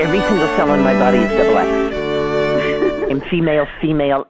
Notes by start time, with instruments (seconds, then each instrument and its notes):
0.00 cello B3, viola D4, violin D5 F#5
0.34 cello A3, violin C#5
0.66 cello G3, violin B4 E5
1.28 cello A3, viola C#4, violin A4
1.60 violin G4
1.90 cello D3, viola A3, violin F#4 D5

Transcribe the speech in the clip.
Every single cell in my body is double X. I'm female, female.